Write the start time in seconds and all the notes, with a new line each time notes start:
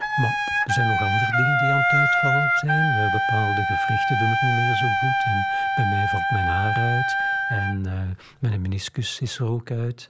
0.00 G#5
0.68 G5
1.32 F5
2.67 G5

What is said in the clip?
Maar er zijn nog andere dingen die aan het uitvallen zijn. De bepaalde gewrichten doen het niet meer zo goed. En bij mij valt mijn haar uit. En uh, mijn meniscus is er ook uit.